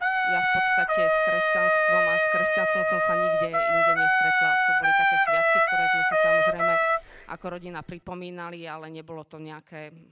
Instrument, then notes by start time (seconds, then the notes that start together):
trumpet
0.00 F#5
0.88 D#5
3.52 E5
3.96 F#5
4.83 G5
5.26 E5
5.67 F#5
6.11 D#5
6.58 E5